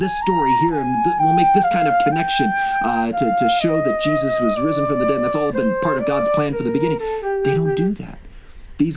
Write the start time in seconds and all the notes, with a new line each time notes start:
0.00 G#5
0.21 A#5
0.70 G#5
1.19 G5
1.63 F5
2.11 G5
3.11 F5
3.60 D#5
4.55 D5
5.53 C5
5.99 D5
6.51 A#4
6.99 A4
7.21 G4